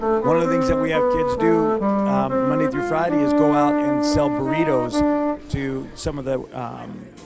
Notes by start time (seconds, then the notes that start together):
0.00 A3
0.21 B3
0.43 C4
0.92 B3
1.36 A3
1.79 G3
2.28 C4
2.72 F4
3.07 D4
4.43 D#4
4.91 D4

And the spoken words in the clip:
One of the things that we have kids do um, Monday through Friday is go out and sell burritos to some of the um,